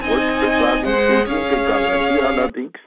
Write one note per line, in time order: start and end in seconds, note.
0.00 0.83 C4
0.00 0.84 D#4
0.00 0.85 D#5
0.00 0.83 G#5
0.83 1.25 G#3
0.83 2.49 G#4
0.83 1.25 C5
0.83 1.25 F#5
1.25 2.50 C#4
1.25 2.49 C#5
1.25 2.50 F5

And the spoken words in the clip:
Volksbefragung sind hingegangen. Die allerdings,